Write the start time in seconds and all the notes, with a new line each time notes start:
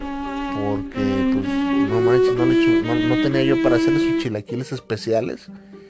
0.00 C#4
0.94 C4
1.44 C#4
1.88 F#4
2.38 E4
2.83 D#4
3.31 E4